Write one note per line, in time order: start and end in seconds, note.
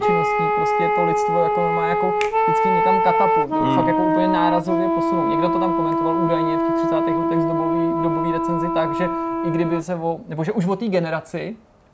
0.00 2.30 G#4
2.30 3.45 A4
3.46 4.62 D#4
4.62 9.81 E4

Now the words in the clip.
činností, prostě to lidstvo jako normálně jako vždycky někam katapult, to hmm. fakt jako úplně nárazově posunou. Někdo to tam komentoval údajně v těch 30. letech z dobový, v dobové recenzi tak, že i kdyby se o, nebo že už o té generaci,